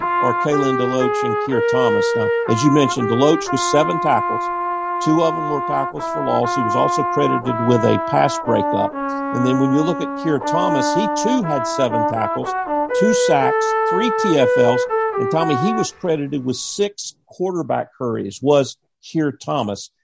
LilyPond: \new Staff \with { instrumentName = "trombone" } { \time 4/4 \tempo 4 = 121 f'4 g'4 gis'4 ais'4~ | ais'4 f'4 g'4 f'4~ | f'1 | e'4 f'2 e'4~ |
e'4 d'4 cis'2~ | cis'4 d'2 e'4 | d'8 e'8 fis'8 d'8 b'4 a'4~ | a'4 b'4 a'8 g'8 fis'4 | }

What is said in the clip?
are Kalen DeLoach and Keir Thomas. Now, as you mentioned, DeLoach was seven tackles. Two of them were tackles for loss. He was also credited with a pass breakup. And then when you look at Keir Thomas, he too had seven tackles, two sacks, three TFLs. And Tommy, he was credited with six quarterback hurries, was Keir Thomas.